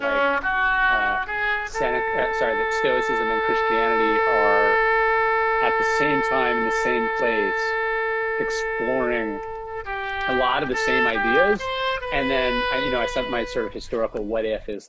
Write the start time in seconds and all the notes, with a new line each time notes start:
0.00 C#4
0.42 F#4
1.26 G#4
1.73 A4
9.84 G4
10.72 A4
11.13 G4
11.59 C5
12.00 B4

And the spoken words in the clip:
like uh, Seneca, uh, sorry, that Stoicism and Christianity are at the same time in the same place, exploring a lot of the same ideas. And then I, you know, I sent my sort of historical what if is